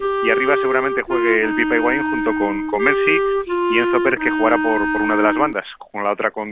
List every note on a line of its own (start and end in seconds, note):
0.00 1.03 G4
1.07 1.38 F4
1.38 2.76 D#4
2.76 3.45 G4
3.45 4.14 F4
4.16 5.53 D#4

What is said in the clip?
Y arriba seguramente juegue el Pipa Higuaín junto con, con Messi y Enzo Pérez que jugará por, por una de las bandas, con la otra con